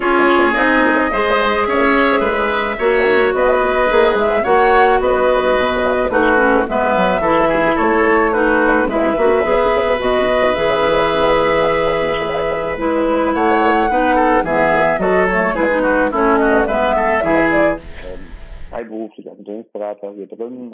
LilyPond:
<<
  \new Staff \with { instrumentName = "flute" } { \time 4/4 \tempo 4 = 108 cis''4 dis''2 e''4~ | e''2 dis''4. e''8 | fis''4 dis''2 b'4 | e''2 cis''4 b'4 |
e''2 dis''4 e''4~ | e''2. b'4 | fis''2 e''4 dis''8 cis''8 | b'4 cis''8 dis''8 e''4. d''8 | }
  \new Staff \with { instrumentName = "oboe" } { \time 4/4 gis'2 c''4 cis''4 | b'4 cis''4 b'2 | cis''4 b'2 fis'4 | b'4 a'8 gis'8 a'4 fis'4 |
b'1~ | b'1 | cis''4 b'8 a'8 gis'4 a'4 | gis'8 fis'8 e'8 fis'8 b'8 a'8 gis'4 | }
  \new Staff \with { instrumentName = "clarinet" } { \time 4/4 f'4 dis'4 gis'2~ | gis'4 fis'2 gis'4 | fis'2. dis'8 cis'8 | b4 e'2 dis'4 |
e'8 fis'8 gis'4 fis'4 gis'4~ | gis'2. e'4~ | e'4 dis'4 b4 fis'8 a8 | e'16 dis'8. cis'4 b4 e'4 | }
  \new Staff \with { instrumentName = "bassoon" } { \time 4/4 cis'4 c'4 gis4 cis'4 | gis4 ais4 b4 ais8 gis8 | ais4 b4 b,4 a4 | gis8 fis8 e4 a2 |
gis8 ais8 b4 b,4 e4~ | e2. gis4 | a4 b4 e4 fis4 | gis4 a4 gis4 e4 | }
>>